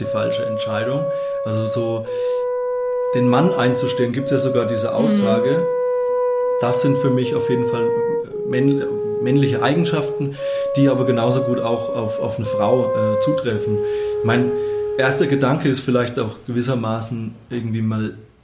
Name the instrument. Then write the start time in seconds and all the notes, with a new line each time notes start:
horn
0.00 C#5
2.05 B4
4.15 C#5
5.17 B4
7.21 A#4
8.29 G#4
10.34 C#5
12.41 C5
13.46 G#4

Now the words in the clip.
die falsche Entscheidung. Also so den Mann einzustehen, gibt es ja sogar diese Aussage. Mhm. Das sind für mich auf jeden Fall männliche Eigenschaften, die aber genauso gut auch auf, auf eine Frau äh, zutreffen. Ich meine, erster Gedanke ist vielleicht auch gewissermaßen irgendwie mal